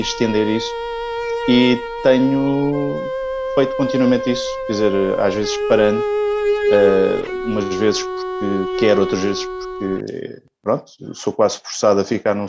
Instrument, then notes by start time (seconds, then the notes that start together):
violin
0.00 A#4
2.71 C5
5.41 G#4
7.26 F#4